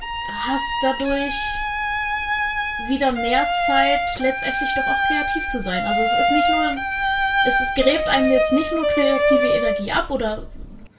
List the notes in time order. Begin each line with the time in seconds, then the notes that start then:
0.00 A#5
1.04 G#5
3.15 F5
4.18 G5
5.72 F5
6.75 G5
7.79 D#5
8.82 D5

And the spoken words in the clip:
hast dadurch wieder mehr Zeit, letztendlich doch auch kreativ zu sein. Also es ist nicht nur, es, es gräbt einem jetzt nicht nur kreative Energie ab oder